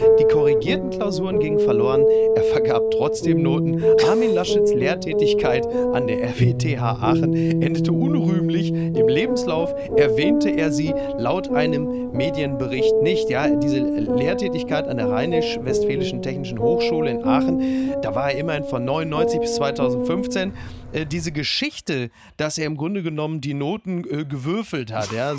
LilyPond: \new Staff \with { instrumentName = "tuba" } { \time 4/4 \tempo 4 = 94 a4 fis4 gis4 a4~ | a4 e4 a4 gis8 fis8 | gis8 ais8 b4 b,4 e4~ | e2 a8 b8 cis'8 a8 |
d'4 cis'4 b4 cis'4 | a4 d'4 b4 cis'8 b8 | ais8 gis8 fis4 ais4 c'4 | cis'2 ais4 b4 | }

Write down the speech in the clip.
Die korrigierten Klausuren gingen verloren, er vergab trotzdem Noten. Armin Laschets Lehrtätigkeit an der RWTH Aachen endete unrühmlich. Im Lebenslauf erwähnte er sie laut einem Medienbericht nicht. Ja, diese Lehrtätigkeit an der Rheinisch-Westfälischen Technischen Hochschule in Aachen, da war er immerhin von 99 bis 2015. Äh, diese Geschichte, dass er im Grunde genommen die Noten äh, gewürfelt hat, ja, ja,